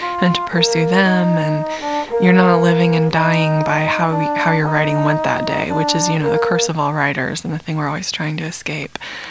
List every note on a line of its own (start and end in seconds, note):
0.00 0.51 F4
0.54 1.03 A#3
1.03 1.80 D#4
1.80 2.06 D4
2.09 3.12 A#3
3.12 4.10 D#4
4.10 4.61 D4
4.65 5.68 D#4
5.68 6.19 D4
6.19 6.71 A#3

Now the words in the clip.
and to pursue them. And you're not living and dying by how how your writing went that day, which is you know the curse of all writers and the thing we're always trying to escape.